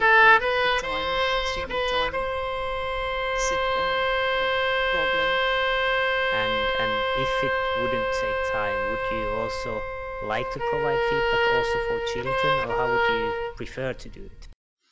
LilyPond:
\new Staff \with { instrumentName = "oboe" } { \time 4/4 \tempo 4 = 142 a'4 b'4 c''2 | b'4 c''2.~ | c''1~ | c''1~ |
c''1~ | c''1~ | c''4 ais'2.~ | ais'4 c''4 ais'2 | }